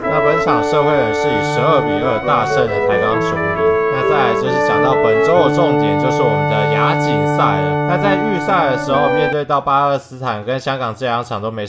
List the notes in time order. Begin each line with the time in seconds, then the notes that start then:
0.00 C#4 E4 A4 E5
0.44 D4 F#5
1.32 D3
1.79 D4
2.02 C#4 E4
2.21 B3 F#4 D5
2.46 A3 C#5
2.66 G#3 B3 B4 E5
2.89 F#3 A4 D5
3.11 E3 E4 C#5
3.35 G#4 D5
3.55 A3 A4 C#5
4.00 G3
4.44 F#3 D4 D5
4.69 D3
4.87 A3 E5
5.12 C#4
5.32 D3 D4 F#5
8.01 D4
8.45 C#4
8.88 B3 B4 G5